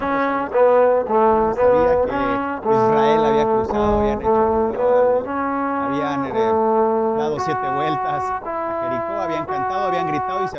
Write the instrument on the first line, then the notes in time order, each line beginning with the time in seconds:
trombone
0.00 C#4
0.53 B3
1.08 A3
1.56 B3
2.09 C#4
2.64 A3
3.70 G#3
4.21 A3
4.74 B3
5.24 C#4
6.32 A3
7.36 F#4
8.44 E4
9.47 F#4